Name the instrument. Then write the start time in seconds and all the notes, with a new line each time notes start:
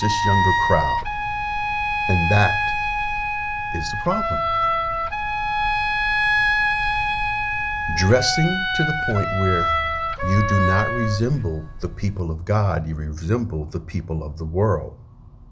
oboe
0.00 A#5
1.04 G#5
4.09 E5
5.11 G#5
8.14 F#5
9.14 E5
10.18 C#5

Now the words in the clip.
this younger crowd. And that is the problem. Dressing to the point where you do not resemble the people of God, you resemble the people of the world.